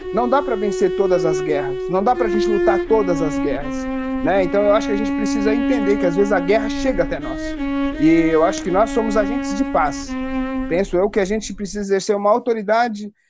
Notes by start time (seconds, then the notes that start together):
0.00 F#4
2.14 F4
2.87 C#4
3.61 C4
4.33 C#4
7.21 D#4
7.57 C#4
7.93 D#4
8.66 C#4
10.06 C4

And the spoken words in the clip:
Não dá para vencer todas as guerras. Não dá para a gente lutar todas as guerras. Né? Então eu acho que a gente precisa entender que às vezes a guerra chega até nós. E eu acho que nós somos agentes de paz. Penso eu que a gente precisa exercer uma autoridade